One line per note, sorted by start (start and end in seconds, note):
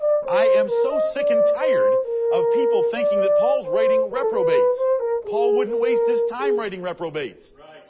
0.00 0.23 D5
0.23 0.68 C5
0.68 0.89 A#4
0.89 1.11 D#5
1.14 1.58 D5
1.58 2.04 C5
2.04 2.94 A#4
2.94 3.63 D5
3.63 4.09 C5
4.11 4.21 B4
4.21 4.32 A4
4.32 4.77 B4
4.77 4.99 C5
4.99 5.22 A#4
5.25 5.67 G#4
5.67 6.35 A#4
6.39 6.62 G#4